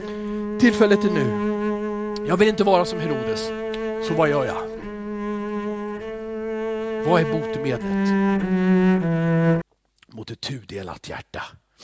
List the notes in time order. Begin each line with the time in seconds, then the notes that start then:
0.00 G#3
2.37 A3
4.82 G#3
6.00 A3
7.80 G3
8.42 F#3
9.01 E3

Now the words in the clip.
Tillfället är nu. Jag vill inte vara som Herodes, så vad gör jag? Vad är botemedlet? Mot ett tudelat hjärta.